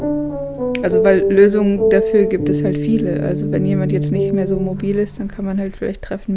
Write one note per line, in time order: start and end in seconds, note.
0.00 0.29 D4
0.29 0.57 C#4
0.57 0.87 B3
0.90 1.17 A3
1.17 1.76 G3
1.77 2.36 A3
2.39 4.13 D3
4.13 4.73 G3